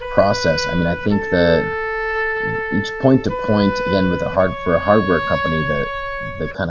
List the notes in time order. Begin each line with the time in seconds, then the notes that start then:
0.00 B4
1.10 A4
3.28 B4
4.37 C#5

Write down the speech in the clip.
process, I mean, I think the each point to point again with a hard for a hardware company, the the kind